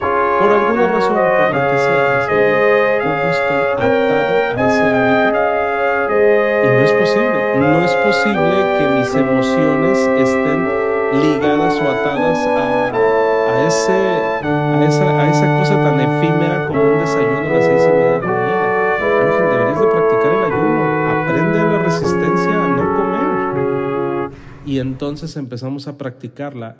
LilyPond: <<
  \new Staff \with { instrumentName = "trumpet" } { \time 4/4 \tempo 4 = 79 cis''4. dis''8 f''4 dis''4 | f''4 g''4 gis''8 g''8 f''4 | dis''2 f''4 g''4 | e''2. fis''4 |
gis''4 a''2 fis''4~ | fis''2 e''2 | d''2 cis''4 b'4~ | b'4 cis''4 a'4 gis'4 | }
  \new Staff \with { instrumentName = "horn" } { \time 4/4 gis'4 ais'8 c''8 cis''4 c''4 | cis''2 dis''4. cis''8 | c''2. d''4 | c''2 a'2 |
b'4 cis''2 a'4~ | a'2. gis'4 | a'4 b'4 a'2 | gis'2~ gis'8 fis'4 f'8 | }
  \new Staff \with { instrumentName = "trombone" } { \time 4/4 f'4 fis'4 gis'2~ | gis'4 ais'4 gis'2~ | gis'2. g'4~ | g'2. fis'8 e'8 |
d'4 e'2 d'4~ | d'2 cis'4 b4 | fis'4 e'2 fis'4 | e'4 cis'2. | }
  \new Staff \with { instrumentName = "tuba" } { \time 4/4 cis'4 fis4 cis4 gis4 | cis'4 c'8 ais8 c'4 cis'4 | gis2 cis'4 b4 | c'2 cis'4 d'8 cis'8 |
b4 a2 d4~ | d2 a4 e4 | fis4 gis4 a4 dis4 | e4 f4 fis4 cis4 | }
>>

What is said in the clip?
Por alguna razón, por la que sea, decía yo, ¿cómo estoy atado a ese hábito? Y no es posible, no es posible que mis emociones estén ligadas o atadas a, ese, a, esa, a esa cosa tan efímera como un desayuno a las seis y media de la mañana. Ángel, deberías de practicar el ayuno. Aprende a la resistencia a no comer. Y entonces empezamos a practicarla.